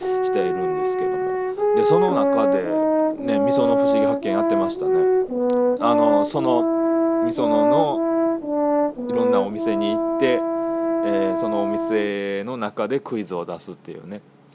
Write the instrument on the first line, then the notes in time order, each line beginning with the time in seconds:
horn
0.01 F#4
1.57 G#4
2.09 C#4
2.63 D#4
3.17 C#4
4.21 E4
4.74 F#4
5.28 B3
5.78 D4
6.33 E4
7.35 D4
7.87 E4
8.41 D4
8.96 B3
9.49 E4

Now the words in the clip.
しているんですけどもでその中でねみその不思議発見やってましたね。あのそのみそののいろんなお店に行って、えー、そのお店の中でクイズを出すっていうね、